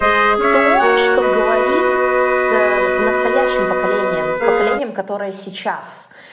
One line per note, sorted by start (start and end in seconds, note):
0.00 0.38 G#3
0.00 0.79 G#4
0.00 0.38 C5
0.00 0.38 D#5
0.38 0.78 C#4
0.38 1.20 C#5
0.38 0.78 E5
0.78 1.20 A#3
0.78 4.39 F#4
0.78 1.18 F#5
1.21 4.39 B3
1.21 4.79 B4
1.21 4.39 D#5
4.39 4.59 A#3
4.39 4.79 G#4
4.39 4.79 F5
4.59 4.79 G#3